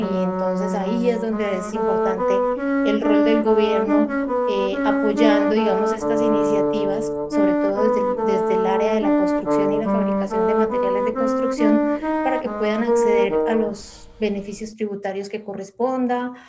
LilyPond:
\new Staff \with { instrumentName = "bassoon" } { \time 4/4 \tempo 4 = 140 fis2. gis4 | a4 b4 cis'4 d'4 | a4 d'8 cis'8 b4 cis'4 | d'4 a4 d2~ |
d4 d'4 b4 a4~ | a4 d'4 d4 g4 | a4 b4 c'4 d'4 | dis'4 gis4 ais4 dis4 | }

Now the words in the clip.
y entonces ahí es donde es importante el rol del gobierno eh, apoyando, digamos, estas iniciativas, sobre todo desde desde el área de la construcción y la fabricación de materiales de construcción, para que puedan acceder a los beneficios tributarios que corresponda